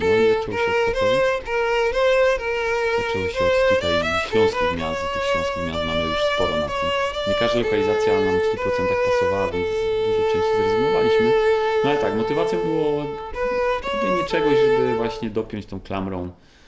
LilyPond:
\new Staff \with { instrumentName = "violin" } { \time 4/4 \tempo 4 = 126 a'4 ais'4 c''4 ais'4 | c''4 ais'2 c''4 | d''8 e''8 a'8 b'8 cis''2 | d''2 cis''4 d''4 |
a'2 b'2 | a'1~ | a'1 | b'4 cis''4 a'2 | }